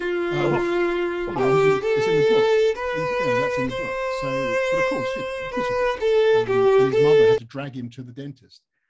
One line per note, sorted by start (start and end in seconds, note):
0.00 1.36 F4
1.36 1.82 G4
1.82 2.74 A4
2.75 3.67 B4
3.69 5.51 C5
5.51 5.97 B4
6.00 6.46 A4
6.47 6.92 G4
6.92 7.38 A4